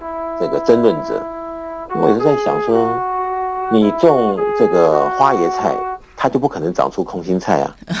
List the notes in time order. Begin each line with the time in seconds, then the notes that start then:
0.00 E4
1.89 F#4
2.19 G#4
2.73 F#4
3.81 E4
4.07 F#4
4.36 G#4
4.91 F#4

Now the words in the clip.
这个争论着，我有时候在想说。你种这个花椰菜，它就不可能长出空心菜啊，